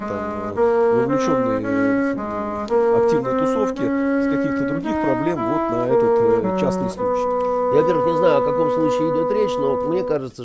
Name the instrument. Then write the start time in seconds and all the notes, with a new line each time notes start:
bassoon
0.00 G#3
0.55 A#3
1.08 C4
1.61 C#4
2.16 G#3
2.68 A#3
3.22 C4
3.74 C#4
4.83 D#4
5.35 E4
5.88 A#3
6.41 F#3
6.96 B3